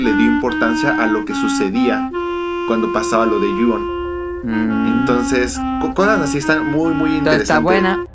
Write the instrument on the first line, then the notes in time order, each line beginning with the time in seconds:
clarinet
0.02 D4
0.45 D#4
1.26 C#4
1.71 C4
2.11 F4
4.49 D#4
4.66 C#4
5.52 C4
5.97 C#4
6.38 D#4
6.79 C#4
7.44 D#4
7.65 F4